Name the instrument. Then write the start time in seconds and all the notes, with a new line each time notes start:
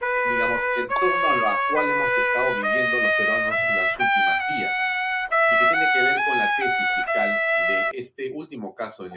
trumpet
0.01 B4
0.88 C#5
1.75 B4
2.62 D#5
3.51 E5
3.99 G5
4.39 F#5
5.31 E5
5.73 F#5
6.17 G#5
6.61 F#5
7.06 E5